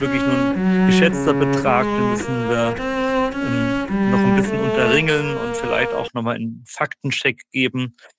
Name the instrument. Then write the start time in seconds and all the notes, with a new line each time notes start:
cello
0.01 C#4
0.55 F#3
1.12 C#3
1.64 G#3
2.21 A#3
2.77 C4
3.32 C#4
3.88 G3
4.45 A3
4.99 A#3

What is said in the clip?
wirklich nur ein geschätzter Betrag, den müssen wir ähm, noch ein bisschen unterringeln und vielleicht auch nochmal einen Faktencheck geben.